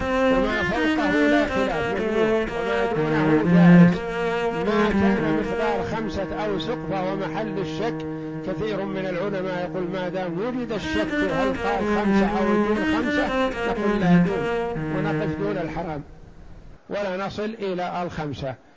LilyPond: \new Staff \with { instrumentName = "cello" } { \time 4/4 \tempo 4 = 122 c'4 f'8 dis'8 d'4 c'8 ais8 | a4 ais4 dis4 f4 | ais4. gis8 g8 dis8 ais4 | dis1~ |
dis1~ | dis2 dis'8 d'8 c'8 ais8 | gis8 g8 gis4 dis'8 d'8 c'8 ais8 | gis8 f8 ais4 dis2 | }